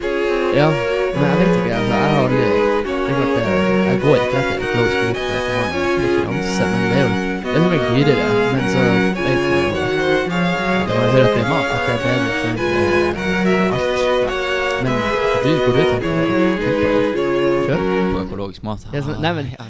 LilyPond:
<<
  \new Staff \with { instrumentName = "violin" } { \time 4/4 \tempo 4 = 105 cis''2. dis''4 | b'4 cis''2 dis''8 f''8 | fis''4 gis''2 fis''4~ | fis''4 dis''4 f''4 fis''4 |
gis''4 fis''4 f''4 dis''4 | f''4 fis''4 gis''4 fis''8 e''8 | dis''4 fis''4 e''4 dis''4 | cis''4 b'4 cis''4 ais'4 | }
  \new Staff \with { instrumentName = "violin" } { \time 4/4 gis'4 ais'4 b'4 ais'4 | gis'4 fis'8 gis'8 ais'4 b'4 | ais'4 dis''4 cis''8 gis'8 ais'4~ | ais'4 fis'4 gis'4 ais'4 |
cis''4. c''8 cis''4 c''4 | cis''2 b'4 ais'4 | b'4 cis''4 b'4. ais'8 | gis'2. fis'4 | }
  \new Staff \with { instrumentName = "viola" } { \time 4/4 f'4. fis'8 gis'4 dis'4~ | dis'4 cis'4 fis'2~ | fis'2 f'4 cis'4~ | cis'4 b2 cis'4 |
f'4 fis'4 gis'2~ | gis'4 cis'8 dis'8 f'4 fis'4~ | fis'2 gis'4 fis'4 | e'4 dis'4 f'4 cis'4 | }
  \new Staff \with { instrumentName = "cello" } { \time 4/4 cis'8 c'8 ais4 f4 g4 | gis4 ais4 fis4 b8 cis'8 | dis'8 cis'8 b4 cis'4 fis4~ | fis4 b8 ais8 gis4 fis4 |
cis4 dis4 f8 fis8 gis4 | cis'8 b8 ais4 gis4 fis4 | b4 ais4 gis8 ais8 b4 | e8 fis8 gis4 cis4 fis4 | }
>>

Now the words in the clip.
Ja, men jeg vet ikke. Altså, jeg har aldri Det er klart, eh, jeg går ikke etter økologisk produkt for at jeg har noe preferanse, men det er jo Det er som regel dyrere, men så vet man jo det Eller er man hører at det, mat, at det er bedre for Mm. eh, alt. Ja. Men du, går du og tenker på, tenk på det? Kjøp? På, på økologisk mat. Ja, så- nei, men-.